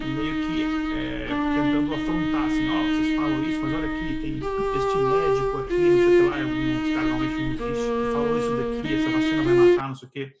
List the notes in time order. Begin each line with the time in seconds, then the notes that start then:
0.00 D#4
1.29 D4
1.90 D#4
4.41 G4
5.70 F4
6.31 D#4
7.59 A#3
8.84 D#4
9.45 F4